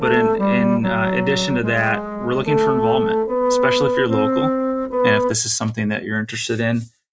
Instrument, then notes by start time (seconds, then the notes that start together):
bassoon
0.00 A3
0.37 G3
0.83 F#3
1.62 G#3
2.44 A3
3.26 B3
4.07 C4
4.89 B3